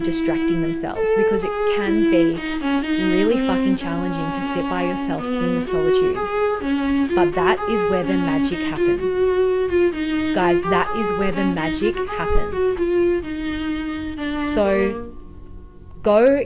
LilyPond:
\new Staff \with { instrumentName = "viola" } { \time 4/4 \tempo 4 = 127 e'2 a'4 gis'4 | e'4 dis'8 cis'8 dis'4 c'4 | cis'2. b4 | fis'4 gis'4 cis'4 f'8 fis'8 |
gis'4 cis'4 dis'8 f'8 fis'4~ | fis'8 f'8 dis'4 f'8 g'8 gis'4 | cis'8 dis'8 f'16 fis'16 gis'4 fis'8 f'4 | dis'2 d'4 ais4 | }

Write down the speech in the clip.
distracting themselves because it can be really fucking challenging to sit by yourself in the solitude. But that is where the magic happens. Guys, that is where the magic happens. So, Go